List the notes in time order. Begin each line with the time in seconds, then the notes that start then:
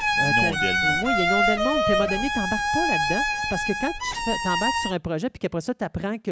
0.00 G#5
0.52 F#5
1.05 F5
1.57 D#5
2.08 G#5
4.00 B5
4.14 A#5